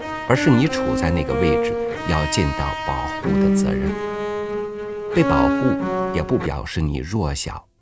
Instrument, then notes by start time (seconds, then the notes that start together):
double bass
0.00 D#4
0.33 D4
0.66 C4
1.28 A#3
1.94 D#4
3.24 G3
3.87 G#3
5.17 C#4
5.80 F#3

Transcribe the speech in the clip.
而是你处在那个位置，要尽到保护的责任。被保护也不表示你弱小，